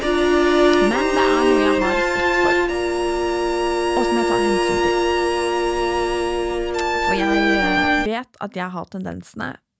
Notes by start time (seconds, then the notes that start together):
0.00 D4 F4 D5 A#5
0.91 D#4 G4 C5
1.81 F4 A5
2.68 A#3 D5 A#5
6.74 A5
7.17 E4 G5
7.62 D4